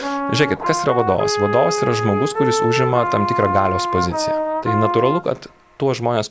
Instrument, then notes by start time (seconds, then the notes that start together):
trombone
0.00 C#4
0.62 F4
0.87 F#4
1.19 G#4
2.34 A4
2.93 F4
4.11 D#4
4.65 F4